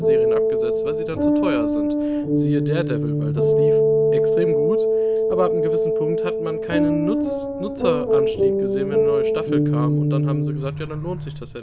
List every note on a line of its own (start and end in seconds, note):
0.00 1.11 A3
1.15 2.24 D4
2.24 3.35 D3
3.36 6.70 A3
6.70 7.23 D4
7.23 7.79 C#4
7.80 8.06 B3
8.06 8.34 A3
8.37 8.91 G3
8.91 9.46 A3
9.46 10.57 D3